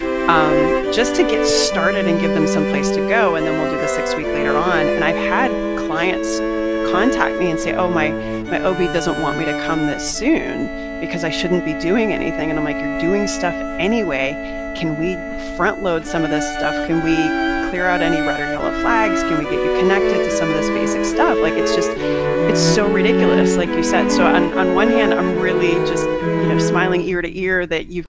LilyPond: <<
  \new Staff \with { instrumentName = "violin" } { \time 4/4 \tempo 4 = 71 c''4 d''2. | e''4 d''2 cis''4~ | cis''2 fis''2 | e''1~ |
e''2. fis''4 | g''4 fis''4 e''4 d''4~ | d''4 cis''4 b'4 a'4 | b'4 cis''4 b'2 | }
  \new Staff \with { instrumentName = "violin" } { \time 4/4 g'4. a'8 b'2 | c''4 b'2 a'4~ | a'1~ | a'1~ |
a'1~ | a'2. b'4~ | b'4 a'8 gis'8 fis'2 | e'8 d'8 cis'4 fis'4 e'4 | }
  \new Staff \with { instrumentName = "viola" } { \time 4/4 e'4 d'4 g'2~ | g'4 f'4 e'2~ | e'2 d'2 | cis'1~ |
cis'2. d'4 | e'4 d'4 e'4 fis'4 | e'2 d'4 cis'4 | b4 a2 gis4 | }
  \new Staff \with { instrumentName = "cello" } { \time 4/4 c'4 b4 g2 | c'8 b8 a8 gis4. a4~ | a4 a,4 d2 | a1~ |
a2. d'4 | cis'4 d'4 cis'4 b8 a8 | gis4 a4 d8 e8 fis4 | gis4 a4 dis4 e4 | }
>>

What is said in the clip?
um, just to get started and give them some place to go, and then we'll do the six week later on. And I've had clients contact me and say, "Oh, my my OB doesn't want me to come this soon because I shouldn't be doing anything." And I'm like, "You're doing stuff anyway. Can we mm-hmm. front load some of this stuff? Can we clear out any red or yellow flags? Can we get you connected to some of this basic stuff? Like it's just it's so ridiculous like you said. So on on one hand, I'm really just, you know, smiling ear to ear that you've